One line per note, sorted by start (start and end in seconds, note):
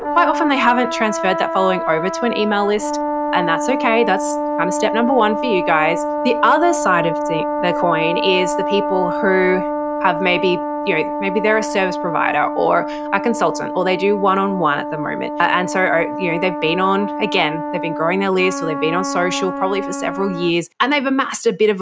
0.00 0.53 D4
0.53 2.75 E4
2.77 18.32 D4
18.33 20.53 C#4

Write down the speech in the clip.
Quite often they haven't transferred that following over to an email list and that's okay. That's kind of step number 1 for you guys. The other side of the, the coin is the people who have maybe you know, maybe they're a service provider or a consultant, or they do one on one at the moment. Uh, and so, uh, you know, they've been on, again, they've been growing their list or they've been on social probably for several years and they've amassed a bit of